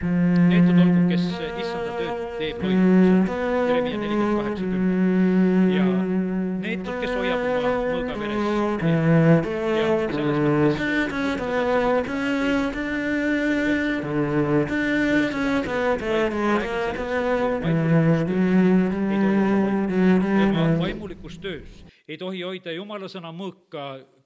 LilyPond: \new Staff \with { instrumentName = "cello" } { \time 4/4 \tempo 4 = 92 f2 ais2 | fis4 b4 gis4 fis4~ | fis2~ fis8 b4.~ | b8 gis4 e4 a4 d8~ |
d8 d'8 cis'8 b4 cis'4 d'8~ | d'4. d4 d'4 cis'8 | b8 a8 gis8 ais8 b4 e4 | fis4 g4. fis8 g8 e8 | }